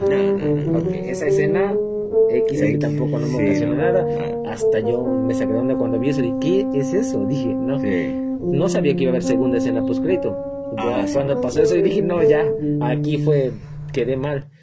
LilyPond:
\new Staff \with { instrumentName = "tuba" } { \time 4/4 \tempo 4 = 143 g4 d8 e8 fis4 g4 | gis4 a4 d2 | d'4 ais2 a8 ais8 | c'1~ |
c'1 | f2 c'2 | cis'2 d'8 cis'8 b8 a8 | g4 a4 d2 | }